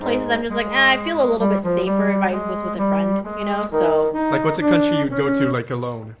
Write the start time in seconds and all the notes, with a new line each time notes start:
0.00 G#2
0.49 G#3
1.38 G3
1.63 F3
1.85 G3
2.31 G#3
2.77 G3
3.23 G#3
3.70 D#3
4.12 D#4
4.60 D4
5.09 C#4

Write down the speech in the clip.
places I'm just like, eh, I feel a little bit safer if I was with a friend, you know. So Like, what's a country you'd go to like alone?